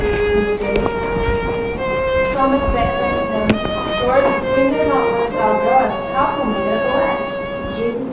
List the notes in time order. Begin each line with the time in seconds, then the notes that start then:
0.00 G#4
0.61 A#4
1.77 C5
2.36 C#5
3.52 D#5
4.14 C#5
4.41 C5
4.71 A#4
5.30 C5
5.89 C#5